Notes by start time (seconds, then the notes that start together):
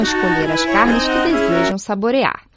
0.00 D#4 F#4 A5
0.43 E4 B4 G#5
0.66 C#5
0.88 C4 D#4 D#5
1.07 F#5
1.30 C#4 E4 G#4 E5
1.51 F#4 A#4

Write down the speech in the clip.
escolher as carnes que desejam saborear.